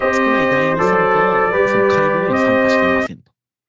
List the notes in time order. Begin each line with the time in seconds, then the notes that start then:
0.00 C4 G4 C5 D#5
0.77 F#3 A4 D5
1.51 G3 G4 B4
2.27 C4 C5 D#5